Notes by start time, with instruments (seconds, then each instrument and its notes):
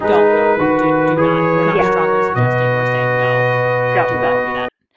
0.00 tuba G#3, trombone D#4, horn G#4, trumpet B4
0.29 horn A#4
0.57 tuba D#3, trombone F#4, horn B4
1.16 tuba E3, trombone G#4, trumpet C#5
1.75 tuba F#3, trombone F#4, horn A#4
2.34 tuba B2, horn B4, trumpet D#5
4.12 tuba B3